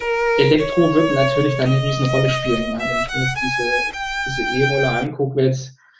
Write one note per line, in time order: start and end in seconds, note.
0.00 0.55 A#4
0.58 1.65 C#5
1.65 2.77 D#5
2.79 3.07 E5
3.08 3.35 F#5
3.35 3.91 G#5
3.93 5.05 G5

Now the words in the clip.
Elektro wird natürlich da eine Riesenrolle spielen. Ja, wenn ich mir jetzt diese, diese E-Roller angucke, wäre jetzt